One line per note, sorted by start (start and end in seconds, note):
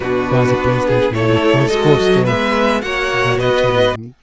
0.00 0.55 B2
0.00 1.13 D4
0.00 0.85 F#4
0.00 1.13 B4
0.55 1.12 B3
0.85 1.13 G#4
1.13 1.70 A3
1.13 1.70 E4
1.13 2.24 A4
1.13 1.68 C#5
1.68 1.99 G#3
1.68 2.26 F#4
1.68 2.24 D#5
1.99 2.27 F#3
2.24 2.82 G#3
2.24 2.82 B3
2.24 2.80 B4
2.24 2.81 E5
2.81 3.38 A#3
2.81 3.95 F#4
2.81 3.40 C#5
2.81 3.38 F#5
3.38 3.94 B3
3.38 3.96 B4
3.38 3.96 D#5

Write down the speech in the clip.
kvazi PlayStation, ono skozi to, da rečem,